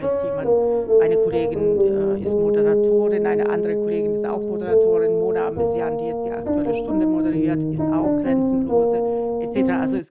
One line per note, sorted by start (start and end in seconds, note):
0.01 0.44 C#4
0.44 0.87 A#3
0.87 1.31 A3
1.31 1.53 A#3
1.54 1.76 G#3
1.76 2.20 G3
2.24 4.67 G#3
4.67 5.56 A3
5.56 6.45 A#3
6.45 6.65 D4
6.65 6.87 A#3
6.87 7.31 D#4
7.31 7.76 D#3
7.79 8.01 D#4
8.03 8.23 D4
8.23 8.68 C4
8.68 9.55 A#3
9.55 9.99 C4